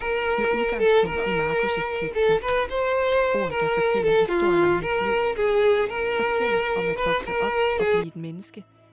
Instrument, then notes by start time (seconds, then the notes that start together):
violin
0.00 A#4
0.78 A4
1.05 A#4
2.14 A4
2.41 B4
2.69 C5
3.50 A#4
4.03 A4
4.28 F4
4.81 A#4
5.36 G#4
5.89 A#4
6.95 B4
7.26 A#4
7.78 G#4